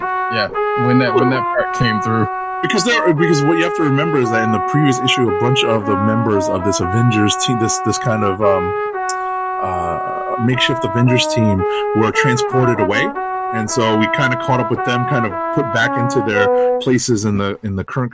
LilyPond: \new Staff \with { instrumentName = "trombone" } { \time 4/4 \tempo 4 = 114 fis'4 gis'4 fis'8 f'8 fis'4~ | fis'4. dis'8 gis'2 | fis'2 gis'4 cis'4 | dis'8 e'8 fis'2. |
gis'4 fis'2. | e'4 dis'4 gis'4 a'8 gis'16 fis'16 | e'16 dis'16 cis'8 fis'4 e'2 | fis'4 e'4 cis'4 b4 | }